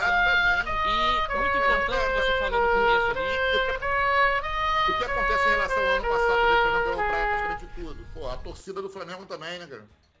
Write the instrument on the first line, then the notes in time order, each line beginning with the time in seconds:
oboe
0.00 F5
0.65 D#5
1.28 C#5
1.90 C5
2.51 A#4
3.15 C5
3.81 C#5
4.42 D#5
5.07 C#5
5.68 C5
6.02 A#4
6.96 G#4